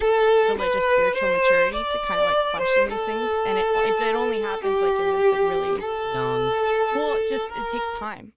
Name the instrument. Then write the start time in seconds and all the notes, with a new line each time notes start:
violin
0.00 A4
0.58 B4
1.14 C5
1.72 D5
2.58 C5
2.90 A4
4.62 G4
5.80 A4
7.49 A#4